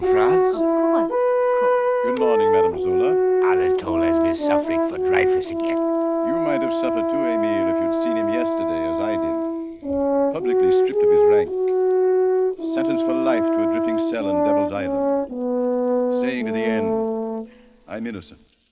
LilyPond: \new Staff \with { instrumentName = "horn" } { \time 4/4 \tempo 4 = 110 fis'4 e'4 b'2 | a'4 fis'2 e'4 | d'8 e'8 fis'4 e'2~ | e'1~ |
e'2 cis'4 fis'4 | gis'4 fis'2 e'4~ | e'2 d'4 cis'4 | b2 a2 | }